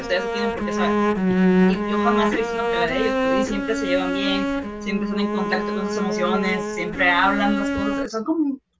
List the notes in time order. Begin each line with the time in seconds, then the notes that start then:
0.00 A#3
0.59 G#3
1.15 F#3
1.74 G#3
2.34 A#3
2.88 C4
3.49 C#4
4.62 G#3
6.95 C#4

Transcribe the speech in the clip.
ustedes no tienen por qué saber. Y yo jamás he visto una pelea de ellos, pues, y siempre se llevan bien, siempre están en contacto con sus emociones, siempre hablan las cosas, son como,